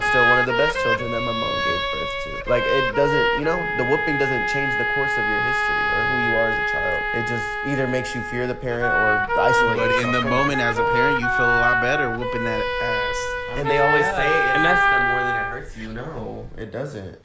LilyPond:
\new Staff \with { instrumentName = "oboe" } { \time 4/4 \tempo 4 = 123 gis'4 ais'8 c''8 cis''2~ | cis''4 c''4 ais'4 gis'4~ | gis'1~ | gis'1~ |
gis'2 fis'4 ais'4 | b'8 dis''8 cis''8 gis'8 ais'4 fis'4~ | fis'4 b'2. | a'4 g'2. | }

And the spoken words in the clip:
still one of the best children that my mom gave birth to. Like it doesn't, you know, the whooping doesn't change the course of your history or who you are as a child. It just either makes you fear the parent or isolate But in the moment it. as a parent, you feel a lot better whooping that ass. and they always yeah. say it And hurts that's- them more than it hurts you. No, it doesn't.